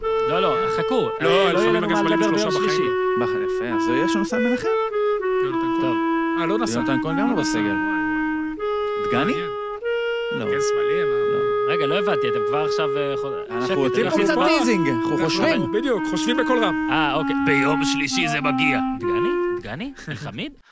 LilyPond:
\new Staff \with { instrumentName = "clarinet" } { \time 4/4 \tempo 4 = 98 a'2 g'8 f'8 e'4 | fis'2 e'4 b'8 a'8 | gis'8 fis'8 e'2 dis'8 cis'8 | dis'2 gis'2 |
ais'4 gis'2.~ | gis'2 fis'4 e'4~ | e'2 dis'2 | cis'4. c'16 ais16 c'4 f'4 | }